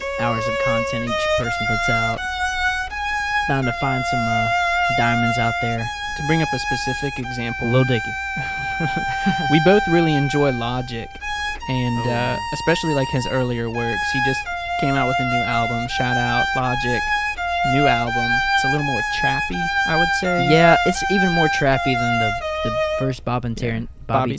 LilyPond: \new Staff \with { instrumentName = "violin" } { \time 4/4 \tempo 4 = 83 cis''4. dis''8 f''4 fis''4 | gis''4 f''2. | gis''2 g''2~ | g''2.~ g''8 gis''8 |
ais''2. gis''4 | f''2 g''4 gis''4 | f''4 g''4 gis''4 g''4 | f''4 g''4 f''4 dis''4 | }